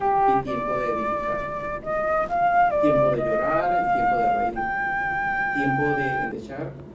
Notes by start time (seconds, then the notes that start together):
0.00 G4
0.46 D5
1.82 D#5
2.28 F5
2.70 D5
3.17 D#5
3.61 F5
4.54 G5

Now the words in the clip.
y tiempo de edificar. Tiempo de llorar y tiempo de reír. Tiempo de endechar